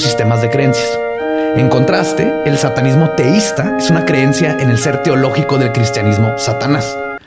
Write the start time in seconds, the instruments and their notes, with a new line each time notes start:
0.00 tuba A#3, trombone A#4, horn D5, trumpet F5
1.18 tuba D#4, horn D#5, trumpet G5
2.42 tuba C#4
3.61 tuba C4, trombone G#4, trumpet G#5
4.79 tuba C#4, horn C#5, trumpet F5